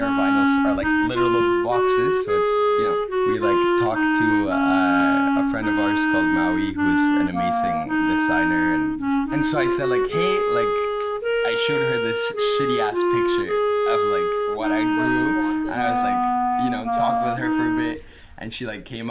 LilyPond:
\new Staff \with { instrumentName = "clarinet" } { \time 4/4 \tempo 4 = 107 cis'4. dis'8 f'4 fis'4 | gis'4. fis'8 f'4 dis'4 | cis'2 dis'2 | d'4 ais4 dis'2 |
cis'8 dis'8 f'8 fis'8 gis'2 | ais'2 gis'4 f'4 | gis'2 dis'2 | b2 ais4 dis'4 | }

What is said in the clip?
our vinyls are like literal boxes. So it's you know we like talked to uh, a friend of ours called Maui, who is an amazing designer, and and so I said like, hey, like I showed her this shitty ass picture of like what I drew, wanted, and I was like, you know, talked with her for a bit, and she like came